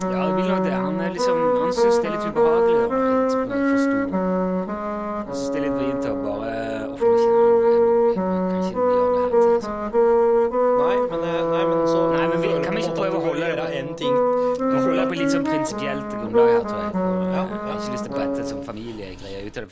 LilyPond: \new Staff \with { instrumentName = "bassoon" } { \time 4/4 \tempo 4 = 103 fis2 b4 ais8 gis8 | ais4 c'4 cis'4 fis4 | gis4 cis2. | ais2 fis4 b4 |
ais8 gis8 ais4 b4 e4~ | e1 | b4 c'4 cis'8 dis'8 gis4 | ais8 gis8 fis4 gis4 cis4 | }